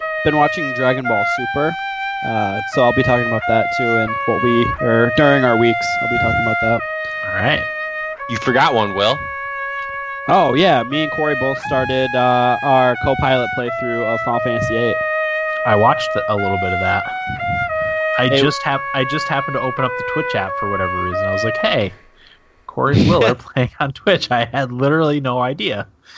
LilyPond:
\new Staff \with { instrumentName = "trumpet" } { \time 4/4 \tempo 4 = 88 dis''4. f''8 g''2 | dis''4 f''4 cis''4 dis''4 | f''2 dis''2 | cis''1 |
dis''4 gis''2 fis''4 | e''4 dis''2. | f''4 fis''8 f''8 dis''4 cis''4~ | cis''4 b'4 cis''4 dis''4 | }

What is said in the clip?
been watching Dragon Ball Super. Uh, so I'll be talking about that too, and what we or during our weeks, I'll be talking about that. All right. You forgot one, Will. Oh yeah, me and Corey both started uh, our co-pilot playthrough of Final Fantasy VIII. I watched a little bit of that. I It- just hap- I just happened to open up the Twitch app for whatever reason. I was like, "Hey, Corey and Will are playing on Twitch." I had literally no idea.